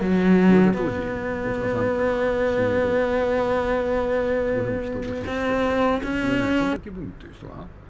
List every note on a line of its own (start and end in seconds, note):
0.00 0.73 F#3
0.73 5.23 B3
5.26 6.01 C4
6.03 6.76 C#4